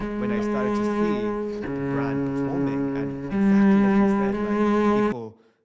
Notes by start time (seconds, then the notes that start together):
0.00 G#3
1.67 C#3
3.31 G3
4.33 G#3